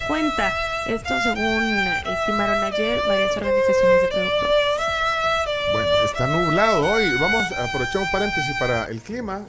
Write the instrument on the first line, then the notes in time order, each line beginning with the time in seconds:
violin
0.00 E5
1.04 F5
1.35 G5
2.04 E5
2.71 D5
3.43 C5
4.11 D5
4.78 E5
5.45 D5
6.14 E5
6.82 F#5
7.50 G5